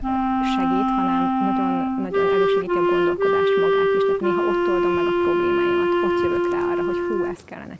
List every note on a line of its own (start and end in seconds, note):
0.02 2.11 C4
2.11 2.63 G4
2.66 3.17 F4
3.17 4.20 G4
4.20 7.35 F4